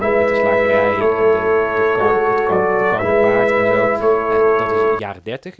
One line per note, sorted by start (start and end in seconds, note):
0.00 1.00 G#3
0.00 1.99 E4
0.00 0.98 B4
0.00 1.00 E5
0.98 1.99 A3
0.98 2.98 A4
0.98 2.50 C#5
1.99 2.49 G#3
1.99 2.99 F#4
2.49 2.99 F#3
2.49 2.98 D5
2.98 4.00 G#3
2.98 4.99 E4
2.98 3.99 B4
2.98 3.98 E5
4.00 4.99 A3
4.00 4.99 A4
4.00 4.99 C#5